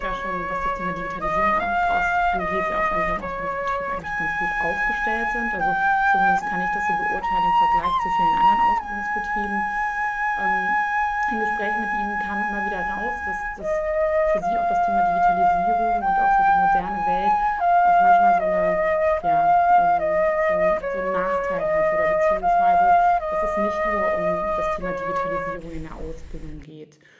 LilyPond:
\new Staff \with { instrumentName = "flute" } { \time 4/4 \tempo 4 = 75 cis''4. dis''8 f''4 dis''4 | cis''4 gis''2 g''4 | gis''4 ais''8. c'''16 ais''4 gis''4~ | gis''1~ |
gis''4 dis''4 f''2 | g''4 gis''4 f''4 dis''4 | f''4 dis''4 cis''4 dis''4 | f''4 dis''2 cis''4 | }